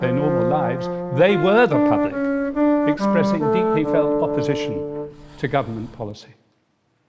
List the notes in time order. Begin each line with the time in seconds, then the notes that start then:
0.00 F3
1.26 F4
1.69 D4
2.10 C#4
2.53 D4
2.98 G3
3.39 A3
3.81 D3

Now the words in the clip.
their normal lives, they were the public, expressing deeply felt opposition to government policy.